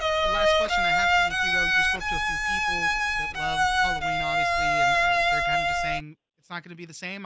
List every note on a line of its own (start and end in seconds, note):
0.00 0.67 D#5
0.69 1.30 F5
1.30 1.97 F#5
2.00 3.33 G#5
3.34 4.00 F#5
4.00 6.00 F5